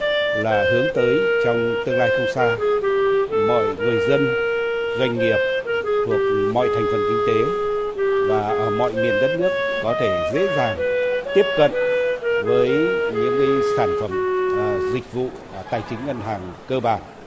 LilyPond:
\new Staff \with { instrumentName = "clarinet" } { \time 4/4 \tempo 4 = 128 d''4 c''4 ais'2 | c''4 ais'8 gis'8 g'4 a'4 | ais'2. c''4 | ais'8 gis'8 g'4 gis'2~ |
gis'4 g'4 gis'4 c''4 | cis''4 dis''4 cis''4 b'4 | cis''4 b'4 ais'8 gis'8 ais'4 | gis'2 fis'2 | }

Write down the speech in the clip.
là hướng tới trong tương lai không xa mọi người dân, doanh nghiệp thuộc mọi thành phần kinh tế và ở mọi miền đất nước có thể dễ dàng tiếp cận với những cái sản phẩm à, dịch vụ à, tài chính ngân hàng cơ bản